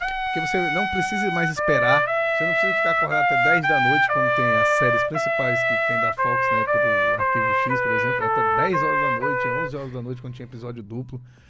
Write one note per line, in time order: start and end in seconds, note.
0.00 1.54 F#5
1.56 2.07 D5
2.07 3.09 E5
3.10 3.62 F5
3.62 4.08 G5
4.08 5.11 D5
5.14 6.16 E5
6.17 6.67 C5
6.67 7.18 D5
7.19 7.69 C5
7.69 8.20 B4
8.20 8.71 A4
8.72 9.21 C5
9.21 9.72 B4